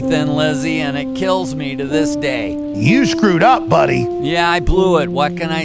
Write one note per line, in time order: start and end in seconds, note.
0.00 1.87 C4
1.90 2.83 D4
2.83 3.76 E4
3.76 4.70 F4
4.70 5.63 F3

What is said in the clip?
Thin Lizzy, and it kills me to this day. You screwed up, buddy. Yeah, I blew it. What can I